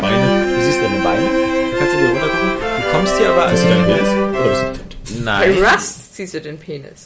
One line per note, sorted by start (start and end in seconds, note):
0.00 0.43 G3
0.00 0.23 G4
0.00 0.46 D5
0.00 1.74 G5
0.23 0.88 F4
0.44 1.72 C4
0.44 2.79 C5
0.88 1.74 E4
1.72 2.14 F4
1.72 2.17 F4
1.72 2.13 A5
2.13 2.57 E4
2.13 2.56 G5
2.19 2.60 G4
2.60 2.83 A3
2.60 2.80 A4
2.60 3.04 F5
2.79 3.04 B3
2.79 3.45 G4
2.79 3.22 D5
3.04 3.45 C4
3.04 3.47 E5
3.25 3.86 C5
3.45 3.88 F3
3.45 3.88 A4
3.45 4.32 D5
3.86 4.33 G3
3.86 4.74 G4
3.86 4.29 B4
4.32 4.76 C3
4.32 4.76 C5
4.32 4.75 E5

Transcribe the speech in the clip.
Beine? Du siehst deine Beine. Du kannst in dir runtergucken. Du kommst hier aber. Siehst du also ich deinen finde- Penis? Oder bist du fett? Nein. Bei Rust siehst du den Penis.